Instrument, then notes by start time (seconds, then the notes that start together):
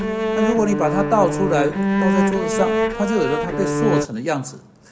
cello
0.00 A3
0.56 D3
1.74 G3
2.34 A3
2.91 A#3
3.50 D3